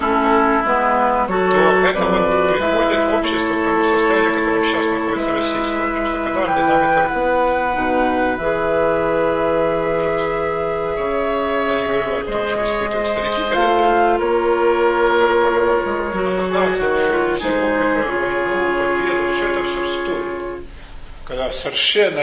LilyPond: <<
  \new Staff \with { instrumentName = "flute" } { \time 4/4 \tempo 4 = 93 a'4 b'4 cis''4 d''4 | e''4 cis''2. | e''2 g''4 fis''4~ | fis''4 e''2.~ |
e''2. dis''4~ | dis''4 f''4 cis''2~ | cis''2. c''4 | cis''1 | }
  \new Staff \with { instrumentName = "oboe" } { \time 4/4 e'2 a'4 b'4~ | b'4 a'2. | b'1~ | b'1~ |
b'4 cis''2 c''8 cis''8 | c''2 ais'2~ | ais'4. gis'8 fis'4 gis'4~ | gis'1 | }
  \new Staff \with { instrumentName = "clarinet" } { \time 4/4 cis'4 b4 fis'4 fis8 fis'8 | e'1~ | e'1 | dis'4 gis'2.~ |
gis'1~ | gis'4 f'2.~ | f'4 fis'4. f'8 dis'4 | f'1 | }
  \new Staff \with { instrumentName = "bassoon" } { \time 4/4 a4 gis4 fis4 f,4 | gis4 a2. | gis2 e4 b4 | b,4 e2.~ |
e4 cis2 gis4~ | gis4 a4 ais2~ | ais8 gis8 fis4 dis4 gis4 | cis1 | }
>>